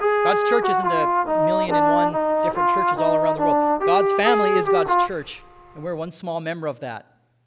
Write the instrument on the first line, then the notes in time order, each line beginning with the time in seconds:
trombone
0.00 G#4
0.63 F#4
0.84 F4
1.26 D#4
1.70 D4
2.12 D#4
2.54 F4
2.96 D#4
3.38 D4
3.80 G4
4.24 G#4
4.65 G4
4.87 F4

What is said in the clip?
God's church isn't a million and one different churches all around the world. God's family is God's church, and we're one small member of that.